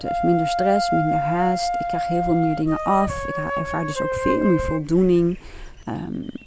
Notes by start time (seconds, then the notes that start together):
0.00 F5
2.65 D#5
3.08 C#5
3.95 C5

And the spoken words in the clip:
Dus minder stress, minder haast. Ik krijg heel veel meer dingen af. Ik ervaar dus ook veel meer voldoening. Um,